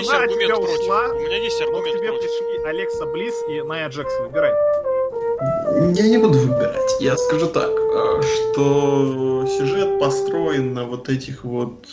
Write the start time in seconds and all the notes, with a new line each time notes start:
0.00 A#4
4.01 C5
4.32 D5
4.84 C5
5.12 A#4
5.38 E5
5.65 D5
5.94 A4
6.47 D5
6.74 C5
7.01 B4
7.55 A4
9.16 G4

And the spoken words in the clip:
есть аргумент против. Ушла, у меня есть аргумент но к тебе против. пришли Алекса Близ и Ная Джекс, выбирай. Я не буду выбирать. Я скажу так, э, что сюжет построен на вот этих вот